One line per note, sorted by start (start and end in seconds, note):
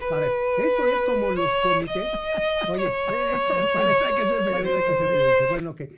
0.00 1.36 B4
1.36 1.82 C#5
1.87 2.77 D#5
2.77 4.64 C#5
4.64 5.58 C5